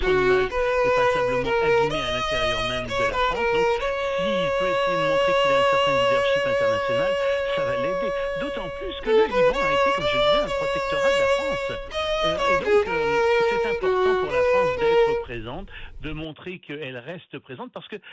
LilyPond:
\new Staff \with { instrumentName = "violin" } { \time 4/4 \tempo 4 = 126 fis'4 b'2 ais'4 | dis''2 cis''8 b'8 ais'4 | cis''1~ | cis''1~ |
cis''2. a'8 b'8 | cis''4 d''4 cis''2~ | cis''4 dis''4 cis''8 gis'8 ais'4~ | ais'4 fis'4 b'4 ais'4 | }